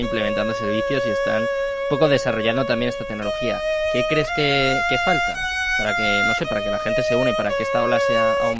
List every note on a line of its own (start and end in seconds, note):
0.02 3.21 C#5
3.21 4.27 D#5
4.27 5.34 F5
5.34 5.86 F#5
5.86 6.40 F5
6.44 7.48 D#5
7.48 8.55 C#5